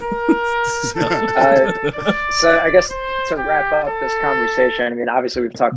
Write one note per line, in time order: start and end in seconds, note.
0.00 0.94 A#4
0.94 1.91 A4
1.92 2.89 D5
2.89 3.36 C5
3.36 3.84 G4
3.85 4.82 A4